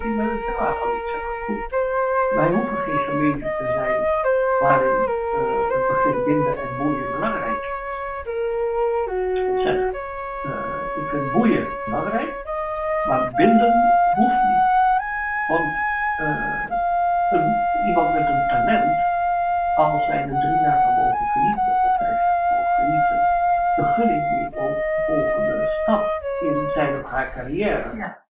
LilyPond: \new Staff \with { instrumentName = "flute" } { \time 4/4 \tempo 4 = 71 ais'2 c''4 cis''4 | dis''4 c''4 ais'8. c''8 b'8 cis''16~ | cis''4.~ cis''16 ais'4 fis'4 cis''16~ | cis''2~ cis''8. dis''4 f''16~ |
f''8. fis''4 gis''2 f''16~ | f''1 | fis''4 gis''8 fis''8 f''2~ | f''4 dis''2 cis''4 | }